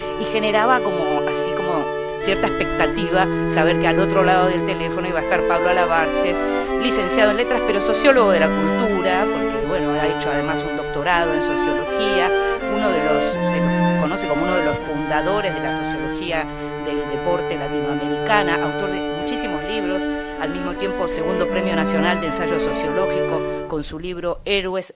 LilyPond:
<<
  \new Staff \with { instrumentName = "violin" } { \time 4/4 \tempo 4 = 81 d''2. e''4 | b'2. c''4 | d''8 e''16 f''16 e''4 d''4 e''4~ | e''4 fis''2 a''4 |
g''4 f''4 a''4 f''4 | g''2 fis''2~ | fis''1~ | fis''4 e''4. d''4. | }
  \new Staff \with { instrumentName = "violin" } { \time 4/4 a'1 | gis'2. a'4 | g'2 fis'4 b'4 | a'2. d''4~ |
d''4 c''2 ais'4~ | ais'2 a'2~ | a'1 | b'2 a'2 | }
  \new Staff \with { instrumentName = "viola" } { \time 4/4 fis'2. e'4~ | e'1 | d'4 c'4 d'2 | cis'4 d'2 f'4 |
g'4 c'8 d'8 dis'4 d'4 | dis'2 d'2~ | d'1~ | d'2 cis'4 fis'4 | }
  \new Staff \with { instrumentName = "cello" } { \time 4/4 d2. cis8 d8 | e2. a8 b8 | c'8 b8 c'4 b8 a8 g4 | a4 d2 d'4 |
c'8 ais8 a4 f4 ais4 | dis2 d2~ | d2 d'4. cis'8 | b8 a8 g4 a4 d4 | }
>>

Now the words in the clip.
y generaba como así como cierta expectativa saber que al otro lado del teléfono iba a estar Pablo Alabarces, licenciado en letras, pero sociólogo de la cultura, porque bueno, ha hecho además un doctorado en sociología, uno de los, se lo conoce como uno de los fundadores de la sociología del deporte latinoamericana, autor de muchísimos libros, al mismo tiempo segundo premio nacional de ensayo sociológico con su libro Héroes,